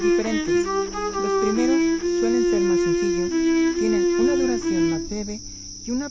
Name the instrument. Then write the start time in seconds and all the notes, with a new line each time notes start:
viola
0.00 F4
0.26 D#4
0.47 F4
0.65 G4
0.93 G#4
1.13 G4
1.55 E4
2.01 F4
3.31 E4
3.74 F4
4.62 E4